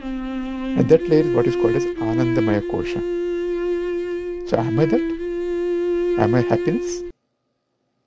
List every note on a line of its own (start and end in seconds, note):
0.00 0.97 C4
0.99 1.95 F4
1.96 2.60 E4
2.60 4.53 F4
4.55 5.18 E4
5.18 7.11 F4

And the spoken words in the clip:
And that layer is what is called as Anandamaya Kosha. So am I that? Am I happiness?